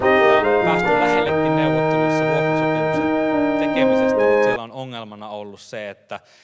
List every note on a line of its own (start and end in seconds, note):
0.00 0.20 C4
0.00 0.83 D#4
0.00 0.42 G4
0.00 0.43 D#5
0.20 0.40 A#3
0.40 0.61 G#3
0.40 0.63 C5
0.40 1.25 F5
0.61 0.82 F3
0.61 0.83 G#4
0.83 1.26 A#3
0.83 1.26 D4
0.83 3.75 A#4
1.25 2.93 D#3
1.25 4.56 D#4
1.25 4.17 G5
2.93 3.32 D#4
3.32 3.73 D4
3.73 4.14 C4
3.73 4.56 C5
4.14 4.56 G#3
4.14 4.56 G#5